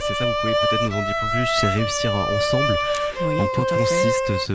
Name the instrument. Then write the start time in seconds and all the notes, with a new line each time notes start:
violin
0.00 D5
0.90 E5
1.77 D5
3.14 C5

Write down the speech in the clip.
c'est ça. Vous pouvez peut-être nous en dire plus. C'est réussir ensemble. Oui, en quoi consiste ce